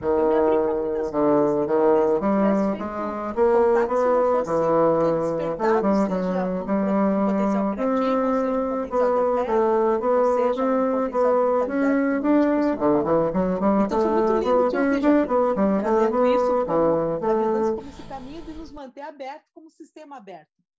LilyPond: \new Staff \with { instrumentName = "bassoon" } { \time 4/4 \tempo 4 = 108 dis2 d4 dis4 | g4 gis4 ais4 b4 | e2 a8 g8 fis4 | g2 c'2 |
b4 a4 b4 c'4 | b4 cis'4 d'4 d8 e8 | fis8 g8 a4 b8 cis'8 d'8 b8 | g8 a8 b4 e4 a4 | }